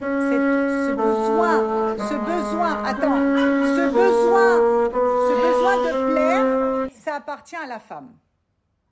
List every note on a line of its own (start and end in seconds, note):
0.00 0.97 C#4
0.97 1.95 A3
1.98 2.96 G#3
2.96 3.92 C#4
3.92 4.90 A#3
4.92 5.90 B3
5.90 6.88 C4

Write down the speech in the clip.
cette, ce besoin, ce besoin, attends, ce besoin, ce besoin de plaire, ça appartient à la femme.